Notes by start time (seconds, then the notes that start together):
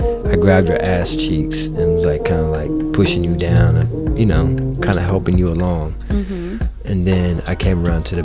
0.00 A#3
0.23 G#3
0.65 A#3
1.08 D#3
1.74 A3
2.19 A#3
2.64 D#3
3.04 F3
3.47 A#2
3.92 D#3
4.08 C#3
4.34 C3
4.78 F3